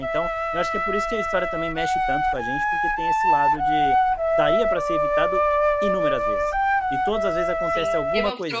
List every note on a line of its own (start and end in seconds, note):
0.01 1.74 E5
1.74 2.34 F#5
2.36 2.96 G#5
2.96 3.55 A5
3.57 4.16 F#5
4.16 4.75 E5
4.75 6.52 D5
6.52 6.80 G5
6.80 7.10 F#5
7.10 8.29 E5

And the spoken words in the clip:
Então, eu acho que é por isso que a história também mexe tanto com a gente, porque tem esse lado de. daria pra ser evitado inúmeras vezes. E todas as vezes acontece Sim, alguma coisinha.